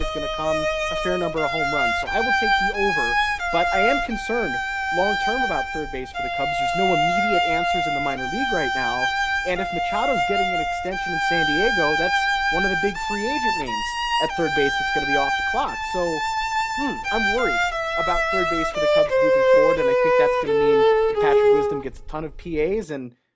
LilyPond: \new Staff \with { instrumentName = "violin" } { \time 4/4 \tempo 4 = 88 dis''2 f''4 g''4 | gis''4 f''4 g''2~ | g''4 f''2. | g''2 f''2 |
g''2. a''4 | ais''4 g''2 a''4~ | a''4 g''8 f''8 e''4. d''8 | c''4 b'4 a'4 gis'4 | }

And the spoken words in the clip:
is going to come a fair number of home runs. So I will take the over, but I am concerned long term about third base for the Cubs. There's no immediate answers in the minor league right now, and if Machado's getting an extension in San Diego, that's one of the big free agent names at third base that's going to be off the clock. So hmm, I'm worried about third base for the Cubs moving forward, and I think that's going to mean that Patrick Wisdom gets a ton of PAs and